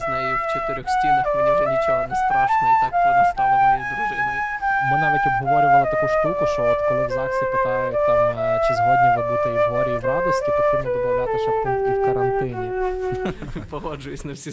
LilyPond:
\new Staff \with { instrumentName = "flute" } { \time 4/4 \tempo 4 = 144 e''2 fis''4 d''4 | e''4 fis''8 g''8 a''4 f''4 | g''4 gis''2 g''4~ | g''4 f''4 dis''4 d''4~ |
d''4 c''2 d''4 | e''4 f''4 d''2 | c''4 d''4 b'4 a'4 | g'2 fis'2 | }